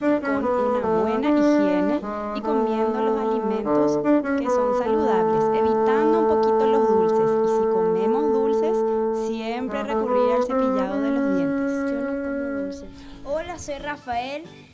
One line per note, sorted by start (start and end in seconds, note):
0.00 0.21 D4
0.21 0.41 C#4
0.41 0.81 B3
0.81 1.21 A3
1.21 2.01 D4
2.01 2.41 G#3
2.42 3.62 A3
3.63 4.03 D3
4.03 4.22 D4
4.22 4.42 C#4
4.44 4.83 B3
4.83 9.66 A3
9.66 9.87 G#3
9.87 10.05 A3
10.05 10.45 B3
10.48 10.87 C4
10.87 12.88 C#4